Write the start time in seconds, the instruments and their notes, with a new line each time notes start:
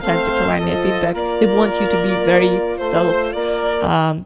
0.00 bassoon A3, horn C4, oboe C5, violin F5
0.55 bassoon F3, horn F4, oboe A4, violin D#5
1.13 bassoon A#3, oboe A#4, violin D5
2.77 bassoon A3, violin C5, oboe C5
3.32 bassoon A#3, oboe A#4, violin D5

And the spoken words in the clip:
time to provide me a feedback. They want you to be very self um,